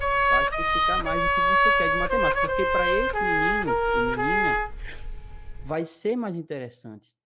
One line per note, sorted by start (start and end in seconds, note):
0.00 0.51 C#5
0.51 1.03 D#5
1.04 2.09 C#5
2.09 2.34 C5
2.34 2.47 C#5
2.47 3.13 C5
3.13 3.66 G#4
3.66 4.17 A#4
4.17 4.69 G#4